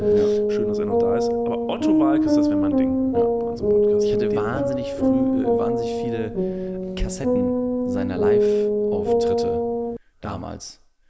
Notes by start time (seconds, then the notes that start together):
0.00 G#3
0.89 A#3
1.80 D#4
2.26 D4
2.71 C4
3.13 A#3
3.61 G#3
4.53 C#4
5.00 C4
5.44 A#3
6.34 F#3
7.23 B3
8.17 G#3
9.05 A#3